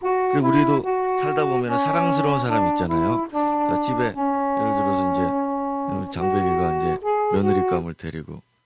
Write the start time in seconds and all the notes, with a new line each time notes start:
0.01 F#4
0.39 E4
0.81 F#4
1.64 C#4
2.47 D4
2.86 E4
3.30 D4
4.11 C#4
6.16 F#4
7.01 G#4
7.39 F#4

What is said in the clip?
그리고 우리도 살다 보면 사랑스러운 사람이 있잖아요. 자, 집에 예를 들어서 이제 우리 장백이가 이제 며느리감을 데리고